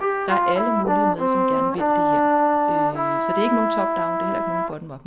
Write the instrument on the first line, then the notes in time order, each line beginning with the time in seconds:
trombone
0.00 G4
0.29 F4
0.56 E4
0.87 D4
1.18 C4
1.78 D4
2.94 E4